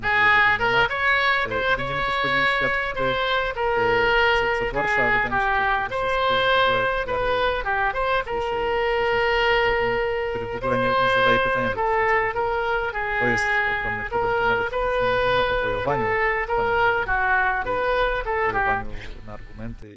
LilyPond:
\new Staff \with { instrumentName = "oboe" } { \time 4/4 \tempo 4 = 102 gis'4 ais'8 cis''4 c''8 cis''4~ | cis''4 c''4 ais'2 | gis'4 g'4 c''2 | b'4 g'8 c''8 ais'2~ |
ais'2 c''2 | a'4 ais'4 gis'2 | ais'4 b'2 a'4 | ais'4 fis'4 b'4 a'8 g'8 | }